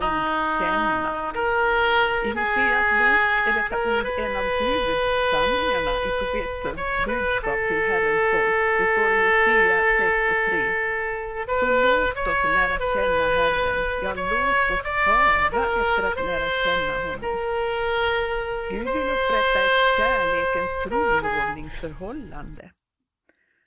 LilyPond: \new Staff \with { instrumentName = "oboe" } { \time 4/4 \tempo 4 = 89 dis'2 ais'4. gis'8~ | gis'4. ais'8 b'2~ | b'2 cis''8 b'8 a'4~ | a'1~ |
a'4 b'4 cis''4 b'4~ | b'4 cis''4 d''4 ais'4 | c''4. ais'2~ ais'8 | c''2. ais'8 gis'8 | }